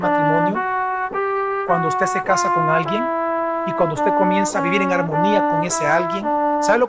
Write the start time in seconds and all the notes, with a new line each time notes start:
0.01 D4
0.54 F#4
1.13 G4
1.68 F#4
2.28 F4
2.85 E4
3.95 D4
4.54 C#4
5.11 D4
5.69 E4
6.22 D4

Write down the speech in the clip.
matrimonio? Cuando usted se casa con alguien y cuando usted comienza a vivir en armonía con ese alguien, ¿sabe lo